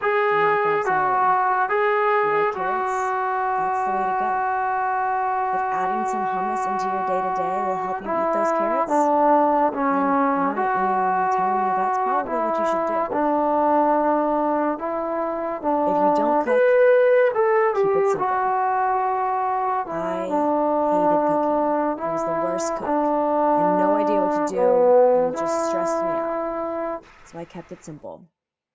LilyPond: \new Staff \with { instrumentName = "trombone" } { \time 4/4 \tempo 4 = 71 gis'4 fis'4 gis'4 fis'4~ | fis'1~ | fis'4. e'4 d'4 cis'8~ | cis'8 fis'2 e'4 d'8~ |
d'4. e'4 d'4 b'8~ | b'8 a'8 g'8 fis'2 e'8 | d'2 e'4 d'4~ | d'4 b4 e'2 | }